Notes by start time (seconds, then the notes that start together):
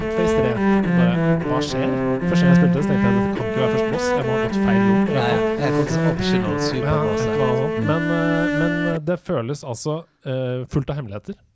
0.00 A3
0.55 G3
0.85 F3
1.13 E3
1.43 D3
1.68 C3
2.20 F3
2.79 G3
3.38 A3
3.94 B3
4.22 A3
4.50 G3
5.06 A3
5.58 D3
5.89 E3
6.17 F#3
6.45 D3
6.73 A3
7.82 D4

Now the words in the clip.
face 3. Det bare Hva skjer? Første gang jeg spilte det, så tenkte jeg dette kan ikke være første boss. Jeg må ha gått feil rom. Eller Ja, ja. Jeg kom til sånn optional Ja, et eller annet sånt. Mm. Men, eh, men det føles altså eh, fullt av hemmeligheter.